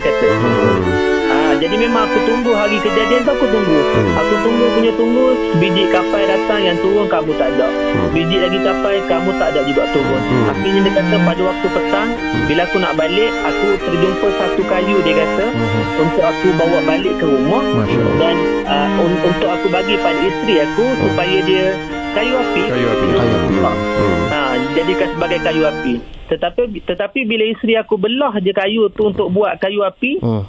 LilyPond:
<<
  \new Staff \with { instrumentName = "violin" } { \time 4/4 \tempo 4 = 74 e''4 fis''4 g''4 fis''8 e''8 | d''4 e''8 d''8 cis''2~ | cis''4 d''4 e''4 f''4~ | f''4 g''4 f''4 g''4 |
f''4 dis''4 f''2 | g''4 dis''4 ais'4 dis''4 | f''4 g''2 f''4 | dis''4 f''2 g''4 | }
  \new Staff \with { instrumentName = "violin" } { \time 4/4 c''8 b'8 a'4 b'4 cis''4 | b'2 a'2~ | a'4 g'2. | ais'1~ |
ais'8 gis'8 g'4 c''4 ais'4~ | ais'4 gis'4 f'4 ais'4~ | ais'2.~ ais'8 gis'8 | g'4 c''4 ais'2 | }
  \new Staff \with { instrumentName = "viola" } { \time 4/4 a'8 g'8 fis'8 e'8 d'4 cis'4 | fis'4 e'2.~ | e'4 d'4 c'2 | d'4 dis'4 d'4 dis'4 |
d'4 dis'2 d'4 | dis'8 cis'8 c'4 d'4 dis'4~ | dis'8 d'8 dis'2 d'4 | dis'2 d'4 ais4 | }
  \new Staff \with { instrumentName = "cello" } { \time 4/4 a4 d'8 cis'8 b4 ais4 | b8 a8 gis4 a2~ | a4 b4 c'2 | ais8 gis8 g8 f8 ais4 dis'4 |
ais4 c'8 ais8 gis4 ais4 | dis4 gis2 g8 dis8 | ais4 dis2 ais4 | c'8 ais8 gis4 ais4 dis4 | }
>>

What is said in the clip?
kata Hmm. Ah, jadi memang aku tunggu hari kejadian tu aku tunggu. Hmm. Aku tunggu punya tunggu sebiji kapal datang yang turun kamu tak ada. Hmm. Biji lagi kapal kamu tak ada juga turun. Hmm. Akhirnya dia kata pada waktu petang Hmm. bila aku nak balik aku terjumpa satu kayu dia kata Hmm. untuk aku bawa balik ke rumah dan uh, un- untuk aku bagi pada isteri aku supaya dia kayu api Kayu api. Kayu api. Hmm. Hmm. Ha, jadikan sebagai kayu api. Tetapi tetapi bila isteri aku belah je kayu tu untuk buat kayu api, Hmm.